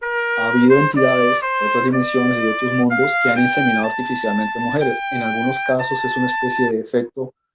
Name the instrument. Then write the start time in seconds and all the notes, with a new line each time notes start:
trumpet
0.01 A#4
0.69 C5
0.95 D5
1.41 C5
1.92 D5
2.89 F5
3.36 G5
3.83 A5
4.80 G5
5.78 A5